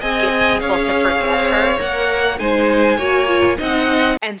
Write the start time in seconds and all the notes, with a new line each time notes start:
0.00 C4 G#4 D#5 G#5
0.59 C#4 C#5 F5
1.19 C4
1.77 A#3 A#4 F#5
2.38 G#3 D#4 C5 G#5
2.97 A#3 F#4 C#5
3.27 F4
3.57 C4 D#4 D#5 F#5